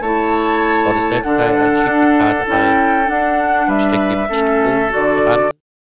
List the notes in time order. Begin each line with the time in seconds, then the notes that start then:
0.00 A3 E4 C#5 A5
1.22 D3 D4 A4 F#5
1.84 D4
2.45 C#4 E4 G5
3.04 D4 F#5
3.67 G3 B4 E5
4.29 A3 C#4 A4
4.89 D3 F#4 D5